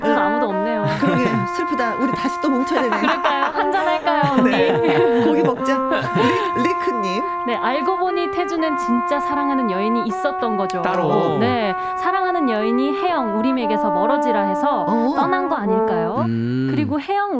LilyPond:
\new Staff \with { instrumentName = "trombone" } { \time 4/4 \tempo 4 = 119 d'4 dis'4 f'2~ | f'2. d'8 dis'8 | d'8 c'8 ais2 c'4 | f'1 |
g'4 f'2. | fis'2 g'4 fis'4~ | fis'4 g'4 e'4 d'4~ | d'2 cis'4 a4 | }